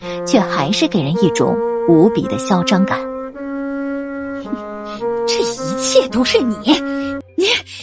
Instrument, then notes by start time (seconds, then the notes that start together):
bassoon
0.01 F3
1.12 A#3
2.21 C4
3.33 C#4
4.44 G#3
4.99 A#3
5.56 C4
6.08 G#3
6.66 C#4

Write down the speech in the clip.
却还是给人一种无比的嚣张感。这一切都是你，你